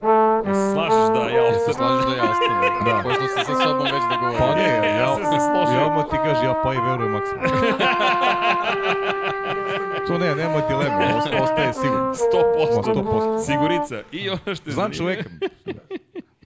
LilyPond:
\new Staff \with { instrumentName = "trombone" } { \time 4/4 \tempo 4 = 138 a4 g4 a4 ais4 | c'4 f'2 g'4 | c'4 f'4 dis'2 | d'2 dis'4. f'8 |
g'4 c'4 f'2 | g'1 | dis'4 d'4 dis'4 c'4 | ais4. a16 g16 a4 d'4 | }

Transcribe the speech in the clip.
Ja se slažeš da ja Ja se ostanem? slažeš da ja ostanem, da. pošto si sa sobom već dogovorio. Pa ne, ja, Ja ja, se složio. ja odmah ti kaže, ja pa i verujem maksimum. to ne, nema dileme, osta- ostaje sigurno. 100%. Ma, 100%, ne. Sigurica. I ono što je Znam čoveka.